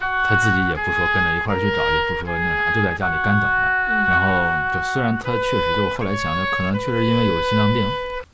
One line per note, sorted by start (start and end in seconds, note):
0.00 0.75 F#4
0.75 1.48 G#4
1.48 2.23 A#4
2.26 3.00 G#4
3.00 5.24 F#4
5.24 5.99 B4
6.00 6.73 C#5
6.73 8.23 B4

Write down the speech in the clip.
他自己也不说跟着一块儿去找，也不说那个啥，就在家里干等着。嗯，然后就虽然他确实，就我后来想，着可能确实因为有心脏病，